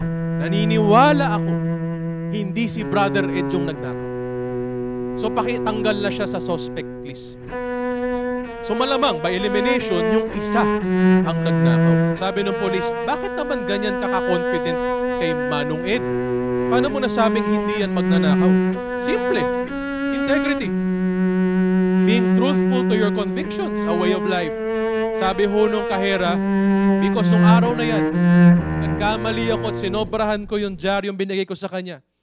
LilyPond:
\new Staff \with { instrumentName = "cello" } { \time 4/4 \tempo 4 = 64 e2. cis4 | b,1 | b4 ais4 b8 a8 gis8 fis8 | e4 ais4 b2~ |
b4 b,4 gis4 fis4 | b4 cis'4 fis2~ | fis4 gis4 a4 ais4 | g4 f8 dis8 f8 dis,8 ais,4 | }